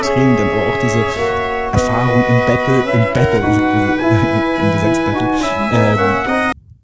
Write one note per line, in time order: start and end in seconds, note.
0.00 1.13 C#4
0.00 1.17 G#4
0.00 1.71 C#5
0.00 1.71 E5
1.16 1.73 A#3
1.16 2.87 F#4
1.72 2.83 B3
1.72 3.14 B4
1.72 2.85 D#5
2.83 3.40 C#4
2.83 3.42 E4
2.83 3.14 E5
3.14 3.42 A#4
3.14 3.98 F#5
3.42 3.99 D#4
3.42 3.98 F#4
3.42 5.40 B4
3.98 4.57 E4
3.98 5.14 E4
3.98 5.96 G#5
4.57 4.82 E3
4.82 5.11 E4
5.11 5.40 D#4
5.11 5.41 F#4
5.40 5.68 C#4
5.40 5.69 E4
5.40 6.25 E5
5.69 5.97 B3
5.69 5.96 D#4
5.96 6.25 A#3
5.96 6.25 C#4
5.96 6.52 F#5
6.26 6.52 C4
6.26 6.52 D#4
6.26 6.52 D#5